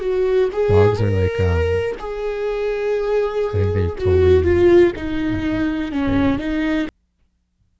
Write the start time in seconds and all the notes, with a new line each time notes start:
0.00 F#4
0.52 G#4
0.97 A#4
1.99 G#4
3.97 F#4
4.43 F4
4.95 D#4
5.92 C#4
6.38 D#4